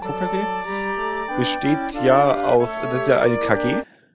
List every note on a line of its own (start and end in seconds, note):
0.00 0.66 F#3
0.00 0.64 A4
0.00 1.93 D5
0.00 0.63 A5
0.63 0.95 G3
0.63 1.26 G4
0.63 1.27 A#5
0.95 1.27 A3
1.26 1.59 B3
1.26 1.58 D4
1.26 1.91 G5
1.61 1.91 C#4
1.61 1.93 E4
1.91 2.55 D4
1.91 2.24 F4
1.91 2.25 A4
1.91 2.58 F5
2.24 2.56 G4
2.24 2.58 B4
2.55 3.19 A3
2.55 2.89 A4
2.55 3.20 C#5
2.55 3.19 E5
2.89 3.20 G4
3.19 3.83 A#3
3.19 3.36 F4
3.19 3.83 D5
3.19 3.50 D5
3.37 3.51 E4
3.50 3.83 D4
3.50 3.82 G4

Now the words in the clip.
Co. KG, besteht ja aus, das ist ja eine KG,